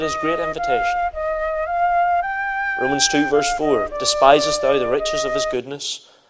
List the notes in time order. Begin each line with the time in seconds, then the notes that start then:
0.00 D#5
0.57 F5
1.12 D#5
1.66 F5
2.22 G5
3.32 F5
3.61 D#5
3.90 D5
4.97 D#5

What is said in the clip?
his great invitation. Romans 2, verse 4 Despisest thou the riches of his goodness?